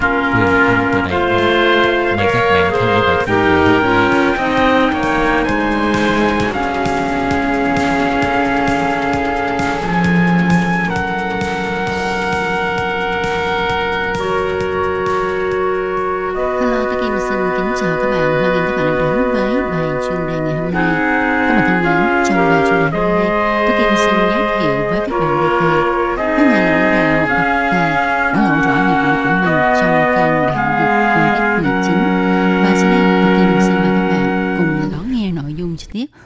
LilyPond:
<<
  \new Staff \with { instrumentName = "trumpet" } { \time 4/4 \tempo 4 = 55 ais'4 f''2 g''4~ | g''4 gis''4 f''2~ | f''4 gis''4 fis''2~ | fis''4 cis''2 dis''4~ |
dis''2. fis''4 | f''4 dis''2 cis''4 | dis''4 f''4 fis''4 dis''4 | f''4 fis''2. | }
  \new Staff \with { instrumentName = "oboe" } { \time 4/4 f'4 c''4 cis''8 c''8 ais'4 | dis''8 cis''8 c''4 gis'2~ | gis'2 ais'2~ | ais'2. b'4~ |
b'2. gis'4~ | gis'8 ais'8 c''2 ais'4 | gis'2 fis'2 | gis'4 ais'2. | }
  \new Staff \with { instrumentName = "clarinet" } { \time 4/4 cis'4 f'4 ais'8 gis'8 g'8 f'8 | dis'2 cis'2~ | cis'1~ | cis'4 fis'2.~ |
fis'2. dis'4 | f'8 g'8 gis'2 f'4 | dis'4 cis'2 b4~ | b4 cis'2. | }
  \new Staff \with { instrumentName = "cello" } { \time 4/4 ais4 a4 ais4 dis'8 cis'8 | c'8 ais8 gis4 cis'2~ | cis'4 f4 fis2~ | fis2. b4~ |
b2. c'4 | cis'4 gis2 ais4 | c'4 cis'4 ais4 b4 | gis4 fis2. | }
>>